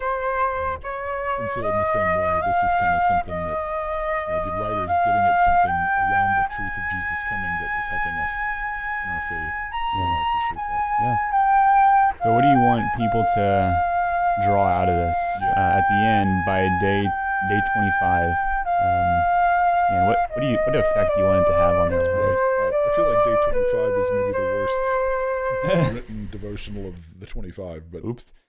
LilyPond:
\new Staff \with { instrumentName = "flute" } { \time 4/4 \tempo 4 = 74 c''4 cis''4 dis''4 f''4 | dis''2 f''4 g''4 | gis''1 | ais''4 gis''4 g''4 f''8 g''16 gis''16 |
f''2. g''4 | gis''4 g''2 f''4~ | f''4 dis''4 d''4 c''4 | d''4 b'4 c''2 | }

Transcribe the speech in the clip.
Um, and so in the same way, this is kind of something that you know the writer is getting at something around the truth of Jesus coming that is helping us in our faith. So Yeah. I appreciate that. Yeah. So, what do you want people to draw out of this Yeah. uh, at the end by day day twenty five? Um, man, what what do you what effect do you want it to have on their lives? Right. Uh, I feel like day 25 is maybe the worst written devotional of the 25, but Oops.